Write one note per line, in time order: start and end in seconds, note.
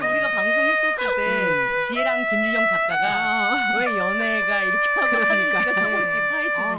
0.00 0.97 D#5
0.97 1.94 B4
1.95 2.90 E5
2.90 3.85 F#5
3.85 6.76 D5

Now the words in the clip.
우리가 방송했었을 때 음. 지혜랑 김준영 작가가 어. 왜 연애가 이렇게 하고 그러니까. 하는지가 조금씩 네. 파헤쳐 줍니다.